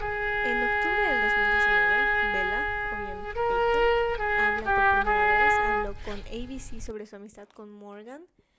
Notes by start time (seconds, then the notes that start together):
0.00 G#4
3.35 A#4
4.18 G#4
4.65 G4
5.04 G#4